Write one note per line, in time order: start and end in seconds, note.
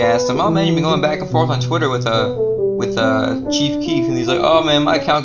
0.00 0.38 B3
0.44 0.87 E3
0.88 1.31 F#3
1.31 2.14 B2
2.14 2.36 B3
2.36 2.57 A3
2.57 2.99 G3
2.99 3.42 C4
3.45 3.85 D4
3.85 4.26 E4
4.26 4.47 F4
4.52 4.69 E4
4.69 4.90 D4
4.92 5.13 C#4